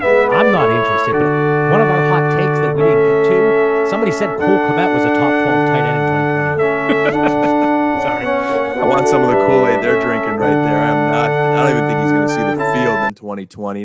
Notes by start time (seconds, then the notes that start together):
0.00 G#3 B3 B4 E5
0.30 D5
0.54 A3 E4 A4 C#5
1.11 D3 F#4 D5
2.75 A3 C#4 E5
4.39 D4 F#5
5.48 D3
6.54 A3 C#4 E5
7.11 D4 F#5
7.94 C#4
8.20 B3 C#4 C#5
8.50 A#3
8.73 B3 D4 F#4
9.01 A3
9.29 G3 B4 E5
9.84 A3 C#4 A4
10.37 D3 D4 F#5
12.01 D4
12.28 G5
12.56 C#4 E4 A5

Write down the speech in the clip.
I'm not interested, but one of our hot takes that we didn't get to Somebody said Cole Kmet was a top 12 tight end in 2020. Sorry. I want some of the Kool Aid they're drinking right there. I'm not, I don't even think he's going to see the field in 2020.